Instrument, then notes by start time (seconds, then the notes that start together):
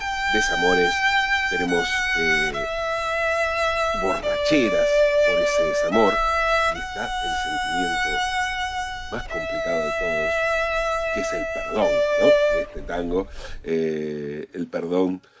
violin
0.00 G5
1.67 F#5
2.53 E5
4.22 D5
5.91 E5
6.75 F#5
9.29 E5
11.80 D5